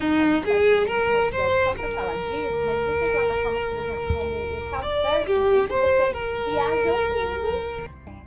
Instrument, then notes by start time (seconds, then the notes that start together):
violin
0.00 D#4
0.45 G#4
0.87 A#4
1.31 C5
1.76 A#4
4.82 D5
5.26 G4
5.70 C5
6.13 A#4